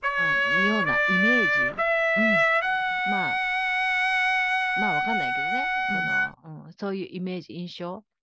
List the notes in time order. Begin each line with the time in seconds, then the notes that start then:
0.02 C#5
0.85 D5
1.77 E5
2.61 F#5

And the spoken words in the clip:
あようなイメージ。うん。まあ、まあわかんないけどね。その、うんそういうイメージ、印象。